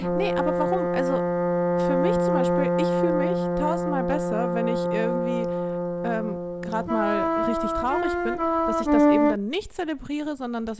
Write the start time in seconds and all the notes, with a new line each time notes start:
0.00 F3
6.86 E4
7.88 F4
8.37 E4
8.85 D4